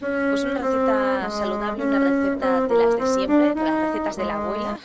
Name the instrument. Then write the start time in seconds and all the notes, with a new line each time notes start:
bassoon
0.01 C#4
0.61 C4
1.21 G#3
1.77 C#4
2.40 C4
2.68 A#3
2.98 C4
3.27 D4
3.55 D#4
4.17 G#3